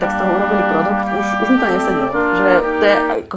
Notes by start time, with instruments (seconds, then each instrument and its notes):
0.00 bassoon G3, clarinet A#3, oboe D4, flute G4
1.05 oboe G4, flute D5
1.55 bassoon A3, clarinet C4
2.12 bassoon A#3, clarinet D4, oboe F4
2.61 clarinet D#4, oboe G4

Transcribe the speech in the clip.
tak z toho urobili produkt, už, už mi to nesedelo. Že to je ako